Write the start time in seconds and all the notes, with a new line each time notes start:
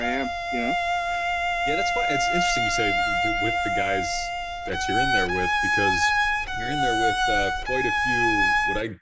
0.00 F5
4.72 F#5
5.28 G#5
6.47 F#5
7.65 G#5